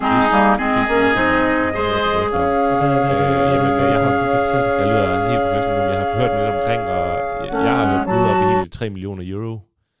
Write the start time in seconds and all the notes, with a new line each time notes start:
0.00 G#3 C4 D#4 G#4
0.31 G3 A#3
0.56 G#3 C4 G#4 D#5
0.88 A#3 C#4
1.14 C4 D#4
1.72 G#3 G#4 C5
2.30 C#4 C#5 F5
7.47 A3 C#4 F#5
7.80 G#3
8.05 F#3 F#4 A5